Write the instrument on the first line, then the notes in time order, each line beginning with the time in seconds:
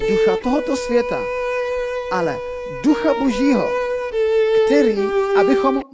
violin
0.00 A4
0.42 B4
2.85 A#4
3.29 B4
4.11 A4
4.96 G4